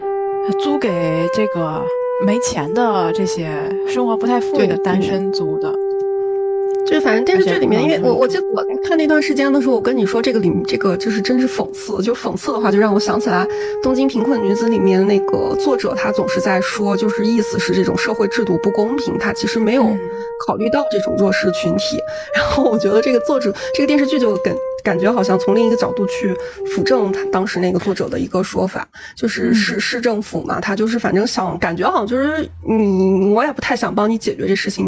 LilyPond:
\new Staff \with { instrumentName = "horn" } { \time 4/4 \tempo 4 = 70 g'4 c''4 b'4 a'4 | g'1~ | g'1~ | g'2~ g'8 gis'4.~ |
gis'8 ais'4 g'4 c''4 ais'8~ | ais'1 | dis''2 d''4. c''8~ | c''4 b'2 g'4 | }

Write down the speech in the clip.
租给这个没钱的这些生活不太富裕的单身租的。就是反正电视剧里面，因为我我记得我在看那段时间的时候，我跟你说这个里这个就是真是讽刺，就讽刺的话，就让我想起来《东京贫困女子》里面那个作者，他总是在说，就是意思是这种社会制度不公平，他其实没有嗯考虑到这种弱势群体。然后我觉得这个作者这个电视剧就给感觉好像从另一个角度去辅证他当时那个作者的一个说法，就是市市政府嘛，他就是反正想感觉好像就是你，我也不太想帮你解决这事情。